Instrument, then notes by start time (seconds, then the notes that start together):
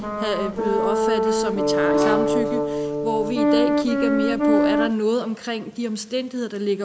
bassoon
0.00 G#3
0.56 A3
1.54 D3
3.34 D4
3.85 C#4
4.38 D4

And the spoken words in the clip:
have øh, blevet opfattet som et samtykke? Hvor vi i dag kigger mere på, er der noget omkring de omstændigheder, der ligger